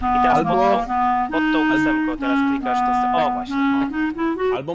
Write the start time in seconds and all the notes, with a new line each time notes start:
0.01 B3
0.43 A#3
0.86 B3
1.29 D#4
2.18 C#4
2.61 B3
3.47 C#4
3.90 D#4
4.14 E4
4.35 F#4